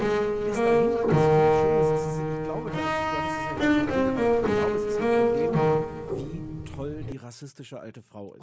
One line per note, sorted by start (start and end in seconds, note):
0.00 0.54 G#3
0.54 1.10 A#3
1.11 2.73 D#3
2.73 3.57 D#4
3.60 3.87 D4
3.89 4.16 C4
4.16 4.44 A#3
4.46 4.99 G#3
4.99 5.54 A#3
5.54 6.09 D#3